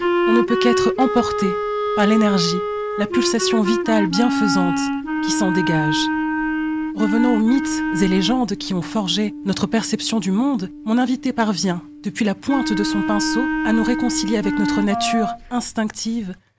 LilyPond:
\new Staff \with { instrumentName = "clarinet" } { \time 4/4 \tempo 4 = 125 f'4 fis'4 gis'2~ | gis'2~ gis'8 f'8 fis'8 f'8 | dis'8 cis'2 dis'4.~ | dis'2~ dis'8 d'4 dis'8~ |
dis'4. d'2~ d'8~ | d'1~ | d'2 dis'2~ | dis'2 d'4 ais4 | }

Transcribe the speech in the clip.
on ne peut qu'être emporté par l'énergie, la pulsation vitale bienfaisante qui s'en dégage. Revenons aux mythes et légendes qui ont forgé notre perception du monde, mon invité parvient, depuis la pointe de son pinceau, à nous réconcilier avec notre nature instinctive